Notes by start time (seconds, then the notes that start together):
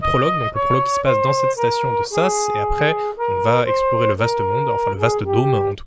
0.01 D#5
0.53 C#5
1.04 C5
1.55 A#4
2.10 G#4
3.16 A#4
3.64 C5
4.17 A#4
4.96 G#4
5.22 G4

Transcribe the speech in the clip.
prologue, donc le prologue qui se passe dans cette station de Sas, et après on va explorer le vaste monde, enfin le vaste dôme en tout